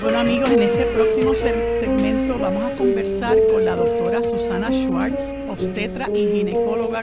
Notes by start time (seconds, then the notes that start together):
0.01 C#4
0.47 A#3
0.93 A3
1.40 A#3
1.85 C4
2.37 C#4
2.78 G3
3.27 A3
3.74 A#3
4.66 C4
5.10 C#4
5.59 F#3
6.05 G#3
6.51 A#3